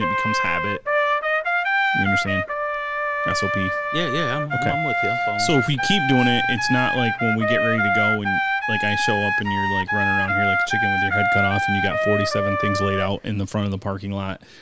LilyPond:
\new Staff \with { instrumentName = "trumpet" } { \time 4/4 \tempo 4 = 146 c''2 d''4 dis''8 f''8 | g''4 f''8 dis''8 d''2~ | d''2. f''4~ | f''2 g''2 |
gis''4 g''8 f''8 dis''4 f''4 | g''4 gis''2 ais''4 | gis''4 f''4 g''4 f''4 | g''4 dis''4 d''2 | }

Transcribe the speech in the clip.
It becomes habit. You understand? SOP. Yeah, yeah, I'm, Okay. I'm with you. I'm. So if we keep doing it, it's not like when we get ready to go and like I show up and you're like running around here like a chicken with your head cut off and you got 47 things laid out in the front of the parking lot